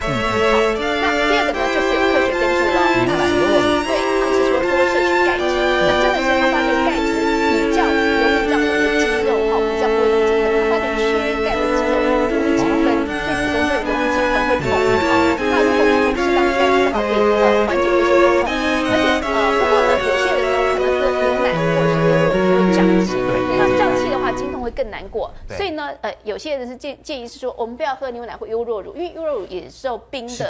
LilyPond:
<<
  \new Staff \with { instrumentName = "violin" } { \time 4/4 \tempo 4 = 78 e''4 f''4 g''4 a''4 | ais''2 a''4 g''4~ | g''4 a''4 g''4 fis''4 | e''1~ |
e''4 fis''4 gis''4 a''4 | gis''4 f''4 dis''4 cis''4 | gis''8 fis''8 e''4 fis''8 e''8 dis''4 | cis''2 b'2 | }
  \new Staff \with { instrumentName = "violin" } { \time 4/4 cis''4 d''4 c''2 | d''4 c''2 d''4 | c''8 ais'8 a'2.~ | a'1~ |
a'2 b'4 cis''4 | gis'4 cis''4 c''4 cis''4 | dis''4 cis''2 b'4~ | b'4 ais'4 fis'2 | }
  \new Staff \with { instrumentName = "viola" } { \time 4/4 a'2 g'4 f'4~ | f'4 g'4 f'2 | e'2. d'4 | cis'2. d'4 |
e'4 d'2 fis'8 e'8 | dis'4 f'8 fis'8 gis'4 f'4 | dis'4 gis'4 fis'2 | gis'4 fis'8 e'8 dis'2 | }
  \new Staff \with { instrumentName = "cello" } { \time 4/4 a4 d'4 e'4 f'8 e'8 | d'4 e'4 f'4 b4 | c'4 cis'2 d'4 | a2. b4 |
cis'4 d'4 b4 a8 ais8 | c'4 cis'4 gis4 ais4 | c'4 cis'8 b8 ais4 b4 | e4 fis4 b,2 | }
>>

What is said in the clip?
嗯嗯，好。那第二个呢，就是有科学根据了。牛奶优酪乳，对，他们是说多摄取钙质。嗯、那真的是他发觉钙质比较容易让我们的肌肉哈比较不会那么紧绷。他发觉缺钙的肌肉容易紧绷，哦、所以子宫所以容易紧绷会痛。哈，那如果补充适当的钙质的话，可以呃缓解这些疼痛。而且呃不过呢，有些人呢可能喝牛奶或者是优酪乳，它会胀气。对。那胀气的话，经痛会更难过。所以呢，呃有些人是建建议是说，我们不要喝牛奶或优酪乳，因为优酪乳也是有冰的。